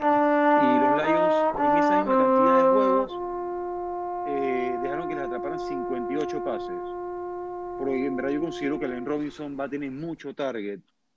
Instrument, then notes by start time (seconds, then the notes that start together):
trombone
0.00 D4
1.03 D#4
1.57 D4
2.05 C4
3.06 F4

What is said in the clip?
Y los Lions en esa misma cantidad de juegos eh, dejaron que les atraparan 58 pases. Porque en verdad yo considero que Allen Robinson va a tener mucho target,